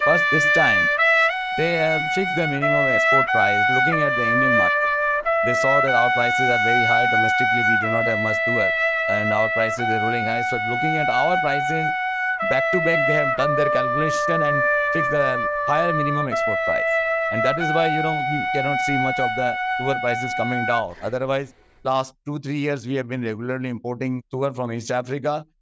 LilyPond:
\new Staff \with { instrumentName = "trumpet" } { \time 4/4 \tempo 4 = 92 d''4. e''8 fis''2 | e''4 fis''4 d''2 | e''4 fis''2. | e''2. fis''4~ |
fis''2. e''4~ | e''8 d''2.~ d''8~ | d''4 e''2 fis''4~ | fis''1 | }